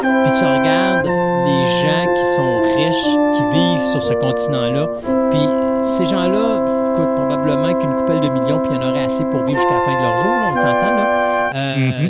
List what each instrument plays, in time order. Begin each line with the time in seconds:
0.00 tuba C4, trombone E4, horn C5, trumpet G5
1.03 tuba F3, trombone F4, trumpet A5
2.04 tuba F4
2.55 tuba E4
3.02 tuba D4, horn D5
3.52 tuba C4
4.02 tuba A#3, trumpet G5
5.02 tuba C4, trombone E4, horn C5
9.53 trombone F4, tuba F4, trumpet A5
10.52 tuba B3, horn D5, trumpet G5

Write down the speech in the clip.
puis tu regardes les gens qui sont riches, qui vivent sur ce continent-là, puis ces gens-là coûtent probablement qu'une coupelle de millions, puis il y en aurait assez pour vivre jusqu'à la fin de leur jour, là, on s'entend, là. Euh, mm-hmm.